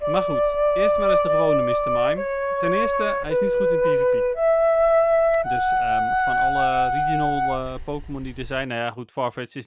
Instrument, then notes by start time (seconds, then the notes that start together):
flute
0.00 D5
2.16 C#5
3.28 B4
4.34 E5
5.43 F#5